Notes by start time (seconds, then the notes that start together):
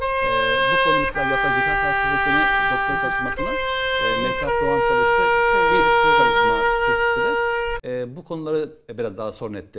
0.00 C5
1.14 G4
3.37 C5
4.46 A#4